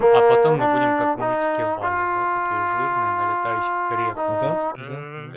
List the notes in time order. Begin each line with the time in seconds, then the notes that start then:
0.00 A#3
0.58 D4
1.20 D#4
1.82 F4
4.16 D#4